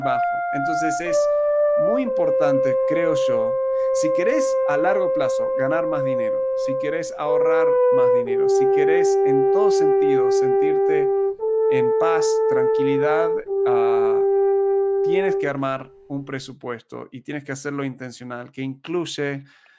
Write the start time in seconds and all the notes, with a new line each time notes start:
0.00 F5
1.05 D5
2.05 C5
7.25 B4
8.25 G4
11.38 A4
13.46 G4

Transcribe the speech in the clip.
bajo. Entonces es muy importante, creo yo, si querés a largo plazo ganar más dinero, si querés ahorrar más dinero, si querés en todo sentido sentirte en paz, tranquilidad, ah, tienes que armar un presupuesto y tienes que hacerlo intencional, que incluye